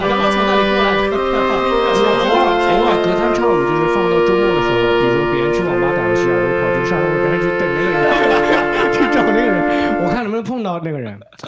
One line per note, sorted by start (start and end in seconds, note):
0.00 1.13 G3
0.00 2.27 G4
0.00 1.10 B4
0.00 1.13 D5
1.10 1.69 C4
1.10 3.37 C5
1.10 2.26 D#5
1.69 2.25 A#3
2.25 3.38 A3
2.25 10.17 F4
2.25 2.83 F5
2.84 3.41 D#5
3.38 4.53 A#3
3.38 5.65 A#4
3.38 5.67 D5
4.53 5.66 A#2
5.66 7.91 F3
5.66 10.17 A4
5.66 7.91 C5
7.91 9.04 D3
7.91 10.17 F5
9.06 10.17 D4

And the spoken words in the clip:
你刚刚从那里过来的，看吧。我偶尔偶尔隔三差五就是放到周末的时候，比如说别人去网吧打游戏啊，我会跑去上海火车站去等那个人，去找那个人，我看能不能碰到那个人。